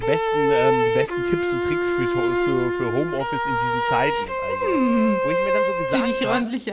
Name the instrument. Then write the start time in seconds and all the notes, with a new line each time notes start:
violin
0.00 A4
1.08 F4
3.19 A#4
4.27 C5